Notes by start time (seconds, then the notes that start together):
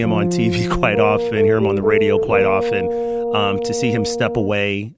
0.02 F3
0.92 A#3
1.34 A3
1.58 G3
1.81 A3
2.27 A#3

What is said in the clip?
him on TV quite often, hear him on the radio quite often. Um, to see him step away